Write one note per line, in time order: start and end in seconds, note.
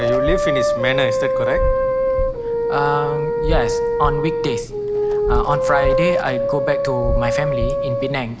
0.00 0.78 D5
0.78 2.34 C5
2.34 4.68 A#4
4.70 5.46 G#4
5.46 6.24 C5
6.24 8.19 C#5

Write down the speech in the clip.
you live in his manor, is that correct? Um, yes, on weekdays. Uh, on Friday, I go back to my family in Penang.